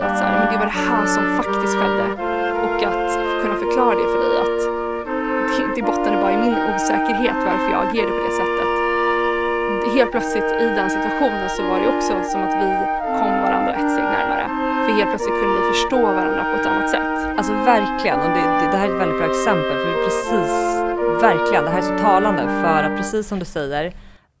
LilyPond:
<<
  \new Staff \with { instrumentName = "flute" } { \time 4/4 \tempo 4 = 83 g'4 d''2 f''4~ | f''8 dis''8 d''2 c''4 | f''4 g''4 a''4 ais''4~ | ais''2 g''2 |
gis''4 g''4 f''4 g''4 | a''4 ais''4 g''2 | gis''4 g''4 dis''2 | f''4 d''2 ais'4 | }
  \new Staff \with { instrumentName = "oboe" } { \time 4/4 d'4 a'4 ais'4 c''8 ais'8 | c''4 ais'2 a'4 | ais'2 c''4 d''4~ | d''2 ais'2~ |
ais'2 a'4 ais'4 | c''4 d''4 ais'2 | c''4 d''4 c''2~ | c''4 ais'4 a'4 g'4 | }
  \new Staff \with { instrumentName = "clarinet" } { \time 4/4 ais4 d'4 g'4 f'4~ | f'2. dis'4 | f'4 dis'2 f'4~ | f'2 dis'2 |
f'4 dis'4 c'4 d'4 | dis'4 f'4 dis'2~ | dis'4 d'4 g'2 | f'2 d'2 | }
  \new Staff \with { instrumentName = "bassoon" } { \time 4/4 g4 fis4 g4 a4~ | a4 ais2 c'4 | d'4 dis'4 c'4 ais4~ | ais2 dis4 dis'4 |
d'4 dis'2 d'4 | c'4 ais4 dis4 dis'4 | c'4 b4 c'4. ais8 | a4 ais4 fis4 g4 | }
>>